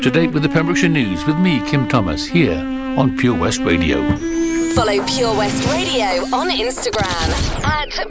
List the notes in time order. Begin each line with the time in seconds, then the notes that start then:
0.00 B3
0.34 C#4
0.99 D4
2.28 C4
3.28 B3
3.55 C4
3.87 D4
4.20 E4
4.84 C4